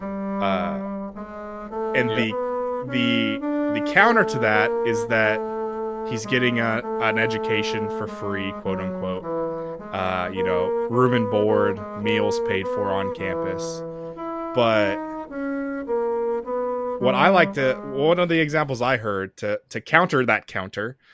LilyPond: \new Staff \with { instrumentName = "bassoon" } { \time 4/4 \tempo 4 = 106 g2 gis4 a4 | b4 cis'4 d'4 a4 | ais4 a2 gis4 | a2~ a16 gis4 fis8.~ |
fis16 e4 gis4 ais4 b8.~ | b16 ais8 gis8 ais4 b4 e8.~ | e4 e'4 dis'4 cis'4 | ais4 b4 g4 gis4 | }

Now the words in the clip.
Uh and yeah. the the the counter to that is that he's getting a an education for free, quote unquote. Uh, you know, room and board, meals paid for on campus. But what I like to one of the examples I heard to to counter that counter,